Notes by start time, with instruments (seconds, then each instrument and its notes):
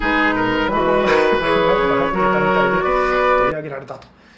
0.00 bassoon G#3, clarinet D#4, oboe G#4, flute B4
0.35 oboe A#4
0.68 bassoon E3, clarinet F#4, oboe B4
1.05 bassoon D#3
1.39 bassoon E3, clarinet G#4, flute C#5
1.76 bassoon C#3
2.11 bassoon F#3, clarinet F#4, oboe A#4
2.81 bassoon B3, oboe B4, flute D5